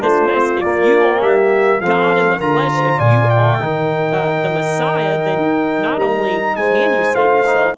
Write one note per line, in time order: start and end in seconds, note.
0.00 0.61 A3
0.00 0.30 D4
0.00 1.19 F4
0.00 0.60 C5
0.32 0.62 C4
0.60 1.81 A#3
0.60 1.22 A#3
0.60 1.19 D5
1.19 1.80 G3
1.19 1.79 G4
1.19 1.80 E5
1.79 2.39 F3
1.79 2.40 C4
1.79 2.37 A4
1.79 2.40 F5
2.37 2.99 D3
2.37 3.59 F4
2.37 2.67 A#4
2.37 2.99 A#5
2.73 2.97 C5
2.97 3.58 A#2
2.97 3.57 D5
2.97 3.29 G#5
3.29 5.97 G5
3.59 5.36 D#3
3.59 7.15 D#4
3.59 6.57 A#4
5.36 5.96 D#4
5.96 6.55 G3
5.96 6.55 A#5
6.55 7.14 G#3
6.55 7.74 C5
6.55 7.14 G#5
7.14 7.73 A3
7.14 7.44 F4
7.14 7.74 F5
7.45 7.74 D#4